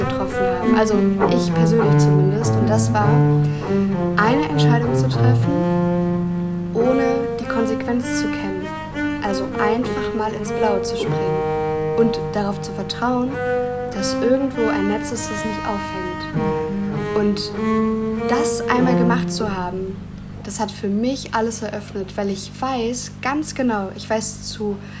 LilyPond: \new Staff \with { instrumentName = "double bass" } { \time 4/4 \tempo 4 = 99 c'8 b8 a8 g8 f8 e8 d4 | a,4 d4 g8 f8 dis8 d8 | c8 ais,8 f2~ f16 ais8.~ | ais16 c'4 d'4 dis'8 d'8 c'8 ais16~ |
ais16 gis4 ais4 dis4.~ dis16~ | dis2 b4 c'4 | d'4 dis'2 dis4 | gis4 a4 ais4 f4 | }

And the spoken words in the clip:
getroffen haben. Mhm. Also ich persönlich zumindest. Und mhm. das war eine Entscheidung zu treffen, ohne die Konsequenz zu kennen. Also einfach mal ins Blaue zu springen und darauf zu vertrauen, dass irgendwo ein Netz ist, das mich auffängt. Mhm. Und das einmal gemacht zu haben, das hat für mich alles eröffnet, weil ich weiß ganz genau, ich weiß zu